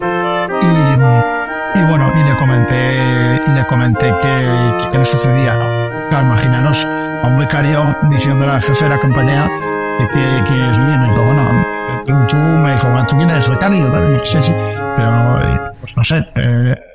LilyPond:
<<
  \new Staff \with { instrumentName = "clarinet" } { \time 4/4 \tempo 4 = 122 c''8 d''8 dis''4 f''4 g''4 | gis''2 g''2 | f''4 dis''4 d''2 | g''1~ |
g''8 gis''2 ais''4 gis''8~ | gis''4. g''4 gis''4.~ | gis''8 f''2. dis''8~ | dis''2 f''2 | }
  \new Staff \with { instrumentName = "trumpet" } { \time 4/4 a'4 g'8 a'8 ais'2 | c''4 ais'2. | c''4 a'4 ais'2~ | ais'1~ |
ais'8 gis'4 c''4 dis''8 cis''8 c''8~ | c''8 ais'2 c''4.~ | c''8 gis'2 ais'4. | gis'1 | }
  \new Staff \with { instrumentName = "saxophone" } { \time 4/4 f'4 dis'4 d'4 dis'4~ | dis'4 f'4 dis'2 | c'4 f'2. | dis'1~ |
dis'4. gis'4 g'4 dis'8~ | dis'8 f'4 dis'2~ dis'8~ | dis'8 cis'2.~ cis'8~ | cis'4 c'4 cis'2 | }
  \new Staff \with { instrumentName = "tuba" } { \time 4/4 f4 c'4 ais4 dis'8 d'8 | c'4 d'4 dis'2 | a4 f4 ais4 ais,4 | dis2~ dis8 dis'4 cis'8~ |
cis'8 c'4 gis4 dis4 gis8~ | gis8 d4 dis4 gis4.~ | gis8 cis4 cis'8 c'8 ais8 gis8 fis8 | gis4 gis,4 cis2 | }
>>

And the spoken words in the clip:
y, y bueno, y le comenté, y le comenté que, que, le sucedía, ¿no? Claro, imaginaros a un becario diciéndole al jefe de la compañía que, que, que es bien. Entonces, bueno, tú, tú, me dijo, bueno, ¿tú quién eres becario? Sí, sí, pero, pues no sé, eh,